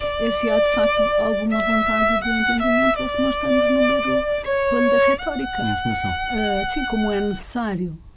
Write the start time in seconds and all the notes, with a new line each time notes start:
0.00 D5
1.51 E5
2.21 F#5
2.59 E5
2.95 D5
4.44 C#5
5.18 F#5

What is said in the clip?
é se há de facto alguma vontade de entendimento ou se nós estamos no mero plano da retórica. Uma encenação. Uh, sim, como é necessário